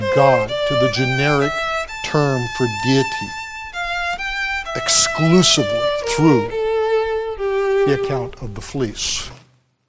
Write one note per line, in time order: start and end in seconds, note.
0.00 0.46 C5
0.48 0.94 D5
0.94 1.40 G5
1.40 1.86 E5
1.88 3.72 A5
3.73 4.17 F5
4.17 4.64 G5
4.65 5.56 E5
5.56 6.02 D5
6.02 6.48 A#4
6.50 7.37 A4
7.37 8.29 G4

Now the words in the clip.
God, to the generic term for deity, exclusively through the account of the fleece.